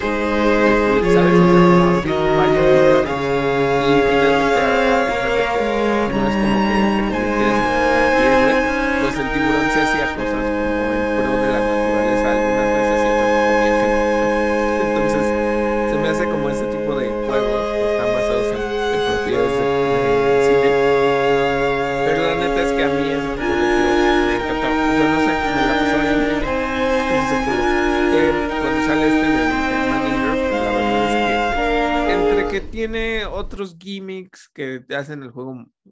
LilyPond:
<<
  \new Staff \with { instrumentName = "violin" } { \time 4/4 \tempo 4 = 59 c''4 cis''4 dis''4 f''4~ | f''2 ais''4 gis''4~ | gis''4 g''4 gis''2~ | gis''1~ |
gis''4 dis''4~ dis''16 fis''8. f''4~ | f''2. gis''4 | g''2 gis''2 | g''2 f''2 | }
  \new Staff \with { instrumentName = "violin" } { \time 4/4 gis'2 ais'8 c''8 cis''4~ | cis''2. c''4~ | c''4 ais'4 c''2~ | c''1~ |
c''2. cis''4~ | cis''2. ais'4~ | ais'2 c''4 ais'4~ | ais'4 c''2 ais'8 gis'8 | }
  \new Staff \with { instrumentName = "viola" } { \time 4/4 dis'4 f'4 fis'4 gis'4~ | gis'4 ais'4 dis'2~ | dis'1~ | dis'1~ |
dis'4 gis'2.~ | gis'2. f'4 | dis'2. f'4 | dis'2. d'4 | }
  \new Staff \with { instrumentName = "cello" } { \time 4/4 gis4 f4 dis4 cis4 | cis'8 c'8 ais8 gis8 g4 gis8 ais8 | c'8 cis'8 dis'4 gis2~ | gis1~ |
gis2. cis4~ | cis2 cis'4 d'4 | dis'4 d'4 c'4 d'4 | dis'4 c'4 gis4 ais4 | }
>>